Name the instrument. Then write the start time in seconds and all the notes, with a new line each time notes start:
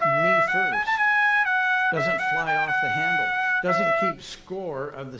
trumpet
0.00 E5
0.47 F#5
0.72 G#5
0.86 A5
0.97 G#5
1.45 F#5
1.95 E5
2.18 F#5
2.46 G5
2.67 F#5
3.67 E5